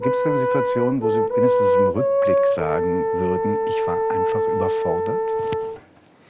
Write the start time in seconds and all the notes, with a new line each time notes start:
0.00 B4
1.00 A4
1.30 B4
1.94 C#5
2.57 A4